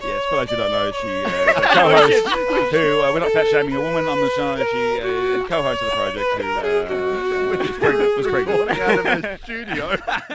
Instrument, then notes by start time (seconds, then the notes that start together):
violin
0.00 C#5
0.47 D5
0.92 C#5
1.82 A4
2.30 B4
2.73 C#5
3.22 A4
3.69 B4
4.55 A#4
5.02 F#4
5.50 C#5
6.16 B4
6.41 A#4
6.63 G#4
6.88 F#4
7.79 G#4
8.24 F#4
8.46 G#4
8.72 A#4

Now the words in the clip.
yes, for those who don't know, she uh, is a co-host who uh, we're not fat shaming a woman on the show. She uh, co-host of the project who was pregnant. Was pregnant. Recording out of a studio.